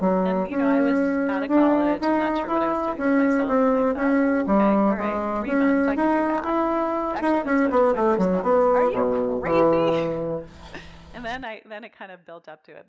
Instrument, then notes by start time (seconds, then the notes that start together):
bassoon
0.00 F#3
0.49 C#4
1.48 D4
2.01 D#4
2.47 E4
2.97 C#4
3.47 C4
3.95 C#4
4.46 G3
4.97 G#3
5.45 C#4
5.95 D#4
6.43 E4
7.21 D#4
7.44 C#4
7.70 B3
7.95 A3
8.18 F#3
8.42 B3
8.92 B2
9.43 E3